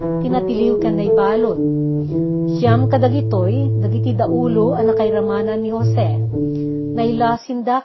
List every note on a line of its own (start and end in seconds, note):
0.00 0.26 E3
0.28 0.54 F#3
0.54 0.78 G#3
0.78 1.04 E3
1.05 1.54 A3
1.54 2.06 D3
2.11 2.63 E3
2.64 4.22 A2
4.24 4.76 E3
4.76 5.79 A3
5.79 6.31 A2
6.32 7.36 D3